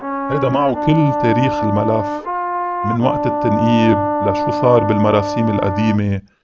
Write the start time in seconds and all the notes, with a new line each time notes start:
0.00 C#4
0.73 D4
2.25 F4
3.00 D4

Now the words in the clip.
هيدا معه كل تاريخ الملف. من وقت التنقيب لشو صار بالمراسيم القديمة